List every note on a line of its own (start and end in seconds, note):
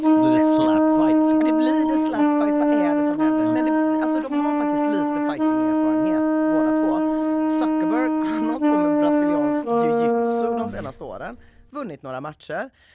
0.00 2.13 D#4
2.13 3.16 D4
3.16 4.23 D#4
4.27 5.34 D4
5.35 8.56 D#4
8.57 9.63 D4
9.63 10.70 A#3